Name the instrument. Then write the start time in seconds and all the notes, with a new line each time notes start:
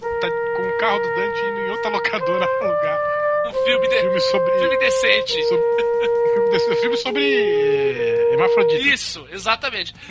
horn
0.01 A#4
2.19 C5
2.61 D5
3.53 C5
5.29 A#4
7.06 G#4
7.95 A#4